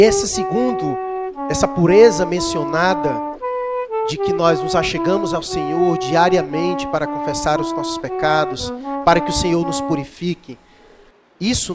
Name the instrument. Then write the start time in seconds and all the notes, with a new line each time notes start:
saxophone
0.00 G4
0.29 F#4
1.31 C#4
1.83 D4
2.33 E4
2.84 D4
3.40 B4
3.87 A4
4.14 G4
4.41 F#4
4.91 E4
5.45 F#4
6.47 C#4
6.99 D4
7.50 E4
8.04 F#4
8.56 B3
8.80 C#4
9.08 D4
9.56 C#4